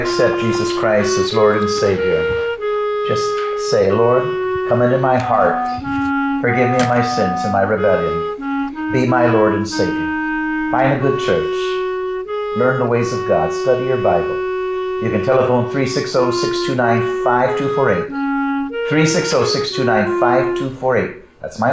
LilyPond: \new Staff \with { instrumentName = "clarinet" } { \time 4/4 \tempo 4 = 93 f'4. fis'8 gis'4 ais'4 | gis'2 fis'2 | b4 cis'4 b2 | gis'4 cis'8 dis'8 e'4 dis'4~ |
dis'4 fis'2 gis'4 | fis'1~ | fis'4 f'4 fis'4 gis'4 | cis'4 ais'4 gis'8 fis'8 f'4 | }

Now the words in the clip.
accept Jesus Christ as Lord and Savior. Just say, Lord, come into my heart. Forgive me of my sins and my rebellion. Be my Lord and Savior. Find a good church. Learn the ways of God. Study your Bible. You can telephone 360 629 5248. 360 629 5248. That's my